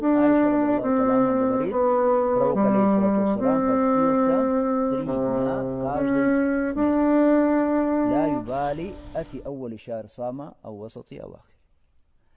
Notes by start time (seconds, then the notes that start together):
0.00 D4
0.81 C4
1.70 B3
2.54 G3
3.38 C4
5.05 C3
5.93 C#4
6.75 D4